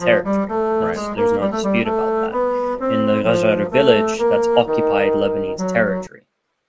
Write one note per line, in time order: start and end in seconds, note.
0.00 0.22 F3
0.24 0.47 G3
0.48 0.94 A3
0.94 1.16 G#3
1.16 1.39 A#3
1.40 1.51 G3
1.51 1.62 A3
1.62 1.84 G3
1.84 2.30 A3
2.31 2.77 B3
2.79 3.23 C4
3.23 3.70 F3
3.70 4.17 A3
4.17 4.64 A#3
4.66 5.57 D#3
5.57 6.04 F#3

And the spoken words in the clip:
territory. That's, Right. There's no dispute about that. In the Ghajar village, that's occupied Lebanese territory.